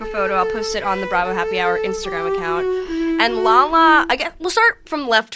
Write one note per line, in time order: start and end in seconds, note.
0.00 0.80 A4
0.80 1.21 B4
1.23 2.04 A4
2.04 2.44 G4
2.44 2.85 F#4
2.88 3.26 E4
3.26 3.67 F#4
3.71 4.12 E4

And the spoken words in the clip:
a photo I'll post it on the Bravo Happy Hour Instagram account and Lala, I guess we'll start from left